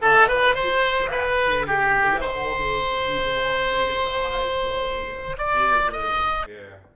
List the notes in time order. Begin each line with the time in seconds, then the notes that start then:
0.02 A4
0.28 B4
0.54 C5
1.11 B4
1.66 G4
2.20 C5
5.37 D5
5.91 D#5